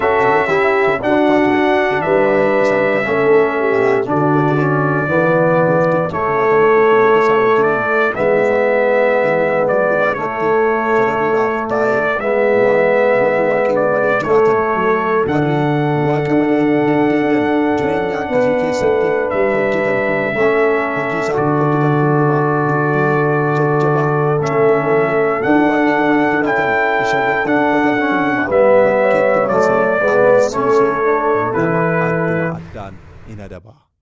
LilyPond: <<
  \new Staff \with { instrumentName = "trumpet" } { \time 4/4 \tempo 4 = 59 e''4 fis''4 e''2 | d''2 cis''4. d''8 | e''4. d''8 cis''4. d''8 | e''4. d''8 cis''4 fis''4~ |
fis''2. e''4~ | e''4 d''2. | e''4 fis''4 g''4 fis''4 | e''4 d''4 cis''4 b'4 | }
  \new Staff \with { instrumentName = "horn" } { \time 4/4 a'8 g'8 fis'4 b'4 a'8 g'8 | fis'4 e'2.~ | e'1~ | e'2~ e'8 a'4.~ |
a'2 b'2 | a'1~ | a'1 | b'8 cis''4 b'8 a'2 | }
  \new Staff \with { instrumentName = "trombone" } { \time 4/4 fis'8 e'8 d'2 cis'4 | d'8 cis'8 b4 a2 | b2 a2 | b2 a4 d'4~ |
d'1 | cis'4 fis'2. | cis'4 d'4 e'4 d'8 cis'8 | b4 a8 b8 cis'8 d'8 e'4 | }
  \new Staff \with { instrumentName = "tuba" } { \time 4/4 cis'4 d'4 g4 a4 | d4 e4 a2 | gis2 a2 | gis2 a8 fis8 d4 |
d'4. cis'8 b8 a8 g4 | a4 d2. | a4 d'4 cis'4 d'4 | g4 fis8 gis8 a4 e4 | }
>>